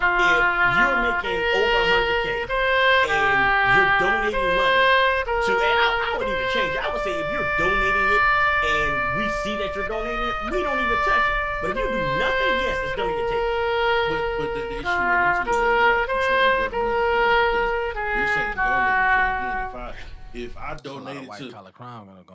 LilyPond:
\new Staff \with { instrumentName = "oboe" } { \time 4/4 \tempo 4 = 97 f'2 ais'2 | c''4 g'2 c''4~ | c''8 ais'4. c''4 d''4~ | d''1 |
dis''4 d''2 c''4~ | c''4 ais'2. | f'4 ais'4 c''4 ais'4~ | ais'4 gis'4 fis'2 | }